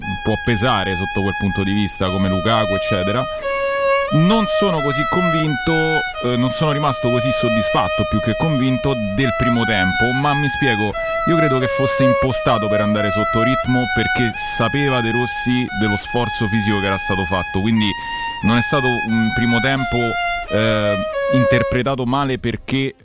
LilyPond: \new Staff \with { instrumentName = "violin" } { \time 4/4 \tempo 4 = 88 gis''2. dis''4~ | dis''4 cis''4 dis''4 e''4 | fis''4 dis''2.~ | dis''4. e''8 fis''4 gis''4 |
e''4 cis''4 dis''4 e''4 | fis''4 gis''2 fis''8 gis''8~ | gis''2 ais''4 gis''4 | fis''4 f''4 dis''4 cis''4 | }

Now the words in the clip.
può pesare sotto quel punto di vista, come Lukaku, eccetera non sono così convinto, eh, non sono rimasto così soddisfatto più che convinto del primo tempo, ma mi spiego, io credo che fosse impostato per andare sotto ritmo perché sapeva De Rossi dello sforzo fisico che era stato fatto, quindi non è stato un primo tempo eh, interpretato male perché